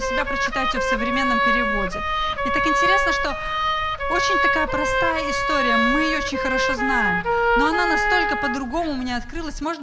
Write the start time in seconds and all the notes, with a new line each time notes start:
0.00 C5
0.25 C#5
0.51 D#5
0.74 C5
0.97 C#5
1.91 D#5
2.36 C#5
3.28 D#5
3.98 C#5
4.67 C5
5.14 C#5
6.33 C5
6.77 G#4
7.24 A#4
7.70 G#4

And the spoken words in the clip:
себя прочитать ее в современном переводе. И так интересно, что очень такая простая история, мы ее очень хорошо знаем, но она настолько по-другому у меня открылась. Может